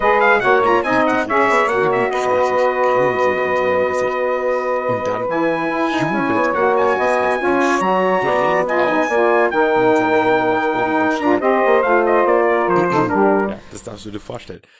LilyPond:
<<
  \new Staff \with { instrumentName = "trumpet" } { \time 4/4 \tempo 4 = 142 dis''8 f''8 fis''8 ais''8 gis''8 fis''8 e''4 | fis''8 e''8 dis''2.~ | dis''1~ | dis''8 gis''2. fis''8 |
gis''2~ gis''8 ais''4.~ | ais''8 gis''2 g''4.~ | g''2~ g''8 ais''8 dis''4 | f''8 dis''8 d''4 c''4 ais'4 | }
  \new Staff \with { instrumentName = "saxophone" } { \time 4/4 b'4 cis''4 dis''4 cis''4~ | cis''4 b'2.~ | b'1~ | b'2~ b'8 cis''4.~ |
cis''8 dis''4 cis''2 d''8~ | d''8 dis''4 d''4 ais'4.~ | ais'2. c''4~ | c''4. ais'4 a'8 g'4 | }
  \new Staff \with { instrumentName = "saxophone" } { \time 4/4 gis'4 fis'8 f'8 dis'4 gis'4 | fis'1~ | fis'1~ | fis'8 e'2. fis'8~ |
fis'4. f'4 fis'4.~ | fis'8 f'8 dis'8 f'4 dis'4.~ | dis'2~ dis'8 f'8 g'4 | f'2~ f'8 dis'8 d'4 | }
  \new Staff \with { instrumentName = "bassoon" } { \time 4/4 gis4 ais4 c'4 cis'8 b8 | ais4 b2.~ | b1~ | b8 e4 e'8 dis'8 cis'8 b8 ais8~ |
ais8 b4 cis'4 fis4 b8~ | b4. ais4 dis4.~ | dis4. dis'4 d'8 c'8 ais8 | a4 ais4 f4 g4 | }
>>